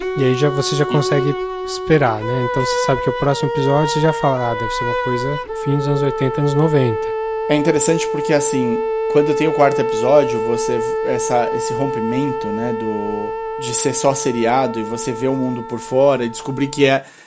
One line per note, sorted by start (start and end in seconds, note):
0.00 2.18 F#4
2.20 3.27 B4
3.27 4.36 A#4
4.36 5.45 B4
5.47 16.89 A4